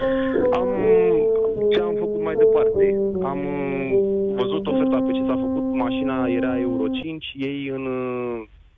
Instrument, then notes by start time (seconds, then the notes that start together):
tuba
0.00 C4
0.40 B3
0.80 A3
1.55 G#3
2.34 A3
2.74 G3
3.12 F#3
3.88 G3
4.68 C4